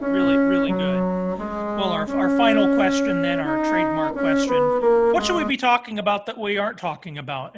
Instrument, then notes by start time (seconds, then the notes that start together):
bassoon
0.00 C#4
0.67 F#3
1.38 G#3
2.06 C#4
3.44 D#4
4.14 C#4
4.46 B3
4.80 A#3
5.16 G#3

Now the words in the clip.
Really, really good. Well, our our final question then, our trademark question: What should we be talking about that we aren't talking about?